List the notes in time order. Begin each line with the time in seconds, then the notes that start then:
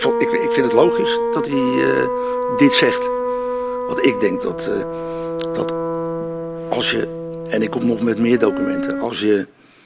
0.00 A#3
1.48 B3
4.45 E3
8.33 C#4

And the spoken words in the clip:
ik, ik vind het logisch dat hij eh, dit zegt. Want ik denk dat, eh, dat als je, en ik kom nog met meer documenten, als je